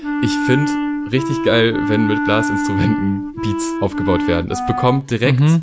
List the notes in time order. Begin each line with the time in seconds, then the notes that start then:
0.00 D4
1.13 E4
1.68 D4
3.33 E4
3.88 D4
4.45 B3